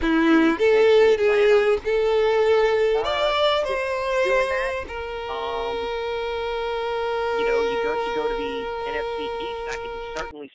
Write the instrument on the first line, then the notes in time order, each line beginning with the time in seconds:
violin
0.01 E4
0.58 A4
1.17 G#4
1.84 A4
3.04 D5
3.64 C5
4.88 A#4